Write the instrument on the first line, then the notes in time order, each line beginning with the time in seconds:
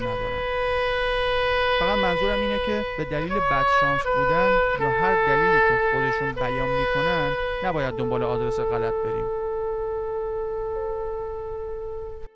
oboe
0.00 B4
3.29 C#5
4.04 B4
4.79 A4
6.36 B4
7.89 A4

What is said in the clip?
ندارن. فقط منظورم اینه که به دلیل بدشانس بودن یا هر دلیلی که خودشون بیان می‌کنن نباید دنبال آدرس غلط بریم.